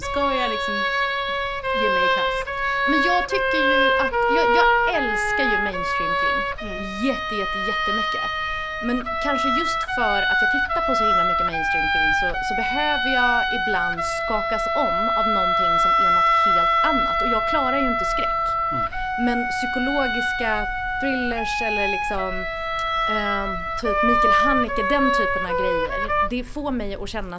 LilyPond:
\new Staff \with { instrumentName = "oboe" } { \time 4/4 \tempo 4 = 73 cis''2 c''4 cis''4 | c''4 ais'4 gis'4 cis''4 | dis''2. e''4 | fis''4 e''4 g''4 fis''4~ |
fis''4 e''2.~ | e''2. fis''4~ | fis''2 gis''4 e''4~ | e''4 d''4 cis''4 b'8 cis''16 d''16 | }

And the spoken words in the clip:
ska jag liksom ge mig i kast? Men jag tycker ju att, jag, jag älskar ju mainstreamfilm. Jätte, jätte, jättemycket. Men kanske just för att jag tittar på så himla mycket mainstreamfilm så, så behöver jag ibland skakas om av någonting som är något helt annat. Och jag klarar ju inte skräck. Men psykologiska thrillers eller liksom ehm, typ Mikael Haneke, den typen av grejer. Det får mig att känna,